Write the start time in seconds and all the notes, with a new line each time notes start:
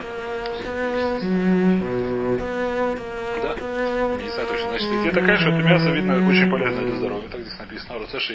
0.00 A#3
0.64 B3
1.21 F#3
1.80 B2
2.39 B3
2.96 A#3
3.60 B3
4.19 A#3
4.79 G#3
5.12 F#3
5.38 E3
5.96 F#3
6.56 B2